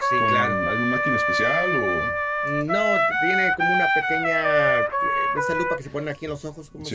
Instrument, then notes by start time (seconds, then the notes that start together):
trumpet
0.00 C#5
0.43 D5
2.68 E5
3.11 F#5
3.58 G5
4.02 F#5
4.24 E5
4.43 D5
4.91 C#5
5.36 B4